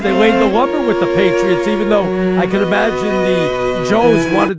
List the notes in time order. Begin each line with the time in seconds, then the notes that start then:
0.00 A3 C4 C5 F5
0.49 A#3 F4 A#4 C#5
2.02 F#3 F#4
2.49 B3 B4 D#5
3.50 B2
4.00 E3 E4 G#5
4.25 D#3